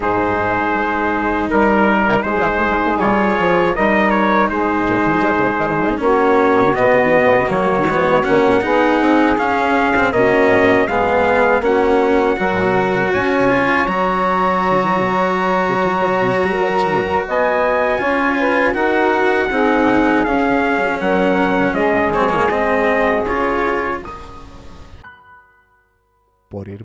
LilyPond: <<
  \new Staff \with { instrumentName = "trumpet" } { \time 4/4 \tempo 4 = 80 c''2 ais'4 c''4 | cis''4 dis''8 cis''8 c''2 | cis''4 dis''4 cis''4 fis''4~ | fis''8 f''4 dis''4 f''4 fis''8~ |
fis''4. gis''4 ais''4.~ | ais''2. gis''4~ | gis''4 fis''2 f''4 | fis''4 dis''8 cis''8 dis''4 cis''4 | }
  \new Staff \with { instrumentName = "saxophone" } { \time 4/4 gis'2 ais'4 gis'4~ | gis'4 ais'4 gis'2 | fis'2.~ fis'8 gis'8~ | gis'4. fis'4 gis'4 fis'8~ |
fis'8 ais'4 cis''2~ cis''8~ | cis''2 ais'4 dis''4 | cis''8 b'8 ais'4 gis'2 | ais'4 gis'2. | }
  \new Staff \with { instrumentName = "cello" } { \time 4/4 dis'1 | f'4 dis'2. | cis'4 b4 ais8 b8 cis'8 dis'8~ | dis'8 cis'8. c'16 cis'4 b4 cis'8~ |
cis'8 fis'4. f'8 fis'4.~ | fis'1 | f'4 fis'4 dis'4 cis'4~ | cis'4. c'16 ais16 c'4 f'4 | }
  \new Staff \with { instrumentName = "bassoon" } { \time 4/4 gis,4 gis4 g4 gis4 | g8 f8 g4 gis2 | ais4 b4 fis8 gis8 ais8 b8 | c'8 cis'4 ais4 gis4 ais8~ |
ais8 fis4 cis'4 fis4.~ | fis2. b4 | cis'4 dis'4 c'4 cis'4 | fis4 gis2 cis4 | }
>>